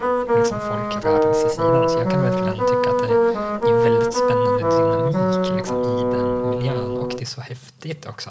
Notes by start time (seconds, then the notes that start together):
0.00 B3
0.27 A#3
0.50 G#3
1.02 D#3
1.56 E3
2.04 F#3
2.57 B3
3.07 A#3
3.33 G#3
3.60 A#3
4.12 B3
4.59 E3
5.12 F#3
5.64 B2